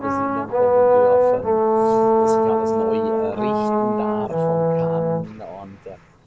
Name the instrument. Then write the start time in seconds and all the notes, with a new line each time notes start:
trombone
0.00 C#4
0.51 B3
1.42 A3
3.35 G#3
4.28 E3